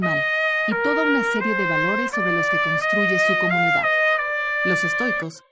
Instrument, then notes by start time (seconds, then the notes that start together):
trumpet
0.02 D#5
0.71 A#4
1.40 C5
2.12 D5
2.81 D#5
3.50 F5
3.83 D#5
4.18 D5